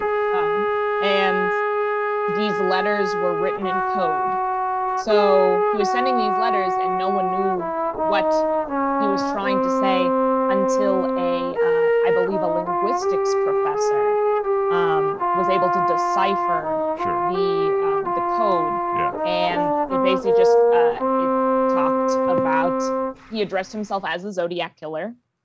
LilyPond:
\new Staff \with { instrumentName = "trombone" } { \time 4/4 \tempo 4 = 83 gis'1~ | gis'4 fis'2 gis'4 | fis'2~ fis'8 e'8 dis'4 | cis'4 c'2. |
ais'4 dis'8 f'8 g'4 gis'4 | g'4 f'2 dis'8 f'8 | g'4 f'4. dis'8 d'8 c'8 | ais4 c'2. | }